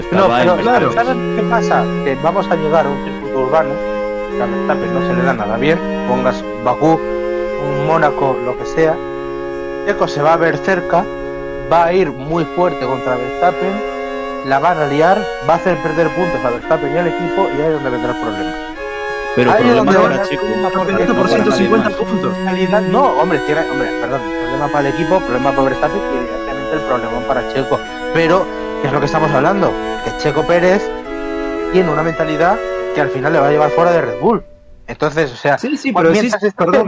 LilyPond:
<<
  \new Staff \with { instrumentName = "violin" } { \time 4/4 \tempo 4 = 56 cis''2. c''4 | cis''4 dis''4 c''2 | cis''2.~ cis''8 f''8~ | f''4. fis''4 gis''4 f''8~ |
f''8 fis''4 gis''4 ais''4 gis''8~ | gis''8 ais''4 fis''4 gis''4.~ | gis''8 fis''2~ fis''8 gis''8 fis''8~ | fis''4 e''2 d''4 | }
  \new Staff \with { instrumentName = "violin" } { \time 4/4 ais'4 gis'4 ais'4 gis'4~ | gis'4 ais'4 gis'2~ | gis'2.~ gis'8 cis''8~ | cis''2~ cis''8 c''4 ais'8~ |
ais'4. cis''2~ cis''8~ | cis''4. b'2 cis''8~ | cis''2 b'2~ | b'8 a'8 gis'4 cis''4 b'4 | }
  \new Staff \with { instrumentName = "viola" } { \time 4/4 f'2 dis'2 | f'4 dis'4. f'8 fis'4 | f'2.~ f'8 gis'8~ | gis'4. ais'4 dis'4 f'8~ |
f'8 dis'4 gis'4 fis'4 f'8~ | f'8 fis'2 e'4.~ | e'2 dis'4 e'4 | dis'4 e'4 fis'2 | }
  \new Staff \with { instrumentName = "cello" } { \time 4/4 ais4 f4 g4 gis4 | g8 f8 g4 gis2 | cis2.~ cis8 cis'8~ | cis'8 c'4 ais4 c'4 d'8~ |
d'8 dis'4 f'4 fis'4 cis'8~ | cis'8 fis4 dis'4 e'8 dis'8 cis'8 | b8 a4. b8 a8 gis8 a8 | b4 cis'8 b8 ais4 b4 | }
>>